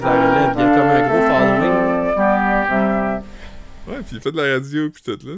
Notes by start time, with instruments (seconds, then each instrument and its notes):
0.00 bassoon E3, clarinet C#4, oboe A#4, flute G5
0.53 bassoon D3, clarinet D4, oboe A4, flute F5
1.07 bassoon A3, clarinet C4, flute E5
1.36 bassoon G3
1.59 bassoon F3, flute D5
2.15 bassoon G3, clarinet B3, oboe G4
2.66 bassoon C3, clarinet G3, flute E5